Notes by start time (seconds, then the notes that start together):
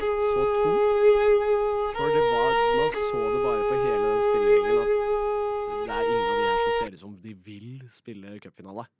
0.00 G#4
1.94 A#4
2.93 G#4
5.87 A#4